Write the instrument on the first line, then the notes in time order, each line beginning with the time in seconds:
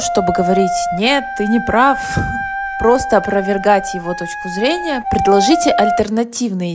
flute
0.00 F5
1.02 G5
4.02 G#5
5.03 G5
5.50 F5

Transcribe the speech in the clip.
чтобы говорить «нет, ты не прав», просто опровергать его точку зрения, предложите альтернативные